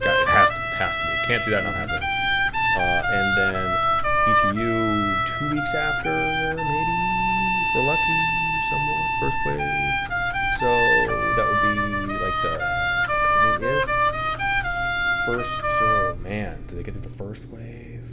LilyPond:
\new Staff \with { instrumentName = "oboe" } { \time 4/4 \tempo 4 = 119 c''8 d''8 e''2~ e''8. f''16 | g''4 a''8 g''8 f''4 e''4 | d''4 e''2 f''4 | g''4 a''2.~ |
a''2. g''4 | f''8 g''8 a''4 d''2 | dis''4 f''4 d''4 c''8 d''8 | dis''8 g''8 f''4. dis''8 d''4 | }